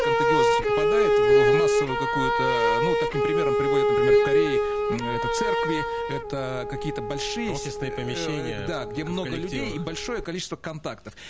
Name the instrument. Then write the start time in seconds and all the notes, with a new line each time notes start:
violin
0.00 A#4
0.63 G#4
1.87 A#4
3.12 G#4
4.98 A#4
6.22 G#4